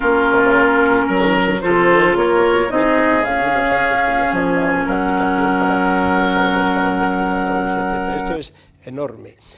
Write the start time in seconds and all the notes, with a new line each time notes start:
0.00 A#3 C#4 F4 A#4
1.06 F#3 A#4
1.60 F3 F4 A4 C5
2.15 A#3 A#4 C#5
2.68 C4 D#4 G#4 D#5
3.23 C#4 F5
4.32 F3 G#5
4.85 F#3 A#4 F#5